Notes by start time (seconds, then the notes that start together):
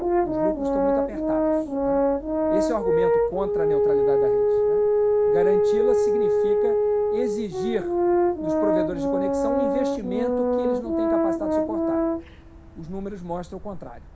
0.00 F4
0.26 D#4
0.54 C#4
1.12 D#4
1.65 C#4
2.20 D#4
2.77 A#4
3.34 G#4
7.51 F#4
7.80 F4
8.35 D#4
8.89 C#4
10.02 B3
10.83 E4
11.38 D#4
11.66 E4